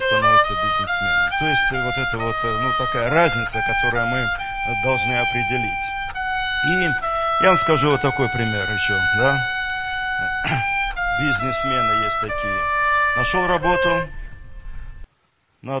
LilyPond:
\new Staff \with { instrumentName = "oboe" } { \time 4/4 \tempo 4 = 137 c''8 d''8 dis''4 f''4 g''4 | f''4 dis''2 f''4 | g''4 f''4 g''2~ | g''2 fis''2 |
e''2 fis''2~ | fis''1 | g''4 f''4 e''2 | d''2. c''4 | }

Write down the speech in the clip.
становится бизнесменом. То есть вот это вот, ну, такая разница, которую мы должны определить. И я вам скажу вот такой пример еще, да. Бизнесмены есть такие. Нашел работу на